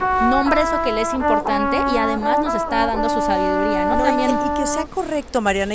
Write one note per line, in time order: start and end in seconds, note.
0.00 0.46 F#4
0.46 1.19 E4
1.19 1.43 D4
1.48 2.20 C#4
2.20 2.45 D4
2.45 2.68 E4
2.68 2.92 C#4
2.95 4.86 D4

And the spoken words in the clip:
nombre eso que le es importante y además nos está dando su sabiduría, ¿no? También y que, sea correcto, Mariana.